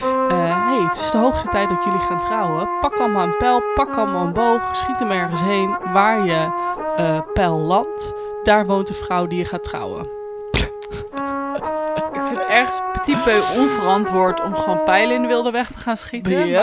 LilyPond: \new Staff \with { instrumentName = "trombone" } { \time 4/4 \tempo 4 = 124 c'4 f'4 dis'4 f'4~ | f'2 gis'2 | cis'4 fis'2 f'4 | fis'4 f'4 dis'4 gis'4~ |
gis'1~ | gis'2. cis'4 | dis'4 cis'8 fis'4. e'8 fis'8 | gis'4 fis'8 e'8 dis'2 | }